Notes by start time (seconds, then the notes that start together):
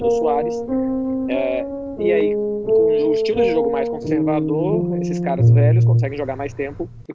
0.00 A#3
0.68 C4
1.31 C#4
1.97 G#3
2.65 A3
3.35 A#3
4.04 D#3
4.69 F3
5.38 A#2